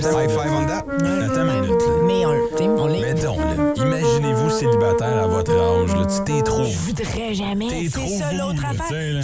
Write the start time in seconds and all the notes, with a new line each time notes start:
0.00 D#3
0.43 D#4
0.86 C#4
1.26 C4
1.67 A#3
2.49 D#3
3.36 D#4
3.55 D4
3.77 C4
4.01 A#3
4.20 A3
4.62 A#3
5.01 A3
5.46 A#3
5.86 G3
6.27 A3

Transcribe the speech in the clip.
que, attends, High five on that. Ouais, Attends une minute, là. Mais on, l'est. Mettons, là, imaginez-vous célibataire à votre âge. Là, tu t'es trop. Je voudrais jamais. T'es C'est ça l'autre affaire.